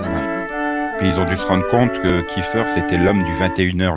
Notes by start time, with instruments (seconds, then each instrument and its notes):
0.00 bassoon C#4, clarinet E4, oboe A4, flute E5
0.46 clarinet D4, bassoon D4, flute F#5
0.90 bassoon A3, clarinet C#4, flute E5
1.17 oboe G4
1.35 bassoon B3, clarinet D4, oboe F#4, flute D5
1.59 clarinet G4, oboe B4
1.76 bassoon C#4, clarinet F#4, oboe A4, flute E5
2.02 clarinet E4
2.24 clarinet D4, bassoon D4, flute F#5
2.92 flute G5
3.13 bassoon C#4, clarinet E4, flute A5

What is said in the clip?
Voilà. maintenant ils boudent. Puis ils ont dû se rendre compte que Kiefer c'était l'homme du 21h